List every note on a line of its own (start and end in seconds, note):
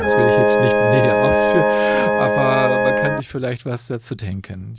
0.00 3.20 G#3
0.00 3.20 D#4
0.00 3.20 C5
0.00 3.20 G#5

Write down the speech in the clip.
Das will ich jetzt nicht näher ausführen, aber man kann sich vielleicht was dazu denken.